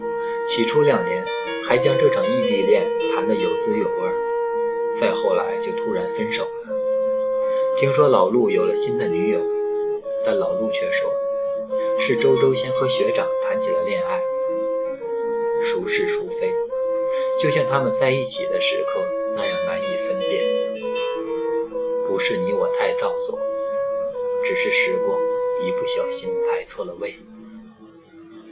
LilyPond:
\new Staff \with { instrumentName = "horn" } { \time 4/4 \tempo 4 = 72 ais'2 c''4 ais'4~ | ais'1 | c''2 gis'2 | cis''2 c''8 ais'8 c''4~ |
c''2 ais'4 gis'8 ais'8 | c''2 cis''2~ | cis''4 b'8 ais'8 b'2 | cis''4 b'2~ b'8 ais'8 | }